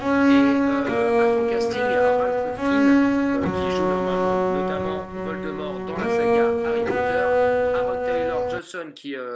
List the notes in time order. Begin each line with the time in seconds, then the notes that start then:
0.00 C#4
0.87 A#3
1.72 B3
2.57 C#4
3.44 F#3
6.02 A#3
6.88 B3